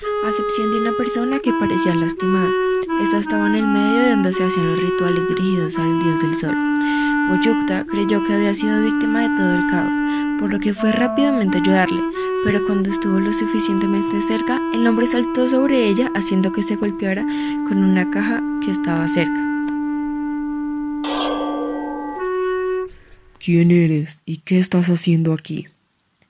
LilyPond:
\new Staff \with { instrumentName = "clarinet" } { \time 4/4 \tempo 4 = 84 gis'2 e'4 fis'4 | e'8 dis'8 cis'4 fis'2 | e'4 d'2 e'4 | d'2. a4 |
d'8 e'8 fis'4 e'2~ | e'1 | d'1~ | d'2. fis'4 | }